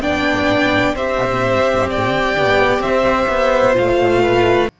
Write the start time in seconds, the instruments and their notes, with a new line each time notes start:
0.00 cello B3, viola D4, violin D5 G5
0.95 cello C4, viola G4, violin C5 E5
1.89 violin D5 G5
2.37 cello B3
2.79 cello C4, violin C5 E5
3.28 cello B3
3.73 cello A3, viola F4, violin F5
4.22 violin B4